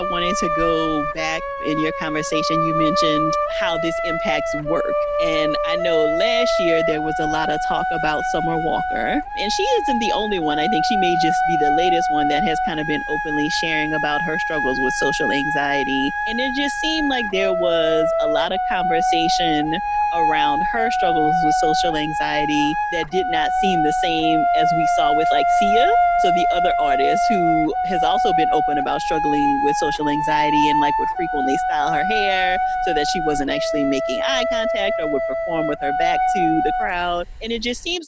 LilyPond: \new Staff \with { instrumentName = "flute" } { \time 4/4 \tempo 4 = 52 d''4 cis''4 d''4 e''4 | d''4 e''4 fis''2 | gis''4 fis''2 gis''4~ | gis''2. e''4 |
fis''4 gis''4 fis''4 gis''4 | fis''4 f''2. | fis''4 gis''4 a''4 fis''4~ | fis''4 e''2 fis''4 | }